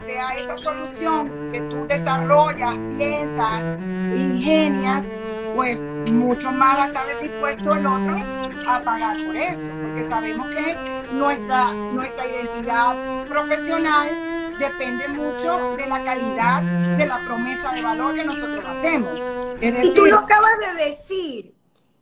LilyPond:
\new Staff \with { instrumentName = "cello" } { \time 4/4 \tempo 4 = 95 a8 b8 c'8 a8 d4 e4 | a,4 d8 e8 fis4 g4 | a4 d4 d'4 ais8 a8 | g4 c'8 d'8 dis'4 dis4 |
dis'8 d'8 c'8 ais8 gis4 ais4 | c'4 d'4 e'4 f'4 | b4 c'4 f4 f'4 | dis'4 d'8 c'8 b4 c'4 | }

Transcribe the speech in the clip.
sea esa solución que tú desarrollas, piensas, ingenias, pues mucho más va a estar dispuesto el otro a pagar por eso, porque sabemos que nuestra, nuestra identidad profesional depende mucho de la calidad de la promesa de valor que nosotros hacemos. y tú lo acabas de decir,